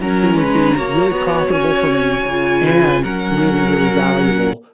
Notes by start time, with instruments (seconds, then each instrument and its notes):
0.00 cello F#3, viola C#4, violin A#4 A#5
0.34 cello G#3, violin B4
0.76 cello A#3, viola F#4, violin C#5
1.10 cello B3
1.50 cello C#4, violin G#5
2.25 cello C#3, viola F4
2.64 violin B4
3.03 cello F#3, viola C#4, violin A#4 F#5